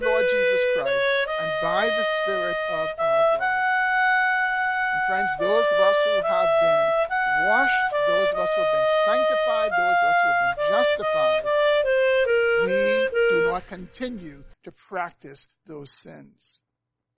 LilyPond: \new Staff \with { instrumentName = "clarinet" } { \time 4/4 \tempo 4 = 142 b'2 cis''4 dis''4~ | dis''2. e''4 | fis''1~ | fis''8. d''2 e''4~ e''16~ |
e''8. fis''2 d''4 dis''16~ | dis''2. f''4~ | f''4 d''4 dis''4 d''4 | c''4 ais'4 c''4 ais'4 | }